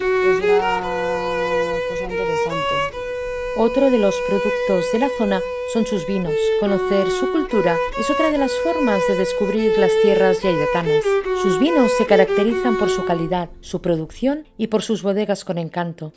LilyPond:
\new Staff \with { instrumentName = "violin" } { \time 4/4 \tempo 4 = 144 fis'4 gis'8 ais'8 b'2~ | b'4 ais'4 cis''4 b'4~ | b'1~ | b'2. a'4 |
fis'2 b'4 cis''4 | b'2. a'4~ | a'4 b'4 a'8 g'8 fis'4 | b'4 a'8 g'8 fis'2 | }